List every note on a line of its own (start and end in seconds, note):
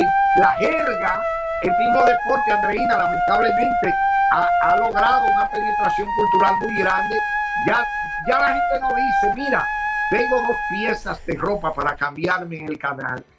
0.00 0.54 G5
0.54 1.64 E5
1.65 2.17 F5
2.17 2.72 G#5
2.76 3.84 F5
3.84 4.35 G5
4.35 4.90 F5
4.92 5.47 G5
5.48 6.03 G#5
6.06 6.59 A#5
6.59 8.24 G#5
8.24 8.79 F5
8.80 9.35 G5
9.37 11.02 G#5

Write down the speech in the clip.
la jerga, el mismo deporte, Andreina, lamentablemente ha, ha, logrado una penetración cultural muy grande. Ya, ya la gente no dice, mira, tengo dos piezas de ropa para cambiarme en el canal.